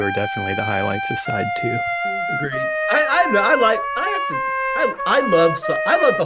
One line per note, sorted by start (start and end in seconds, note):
0.00 1.24 G5
1.25 2.48 F5
2.51 3.10 D#5
3.10 3.72 C5
3.72 4.32 C#5
4.32 4.93 C5
4.97 5.59 C#5
5.62 6.20 D#5